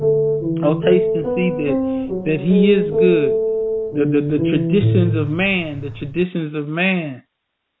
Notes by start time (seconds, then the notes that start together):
0.00 A3
0.41 E3
0.81 A3
1.23 B3
1.66 C4
2.09 F#3
2.49 G#3
2.91 A3
3.92 D3
4.37 E3
4.80 A2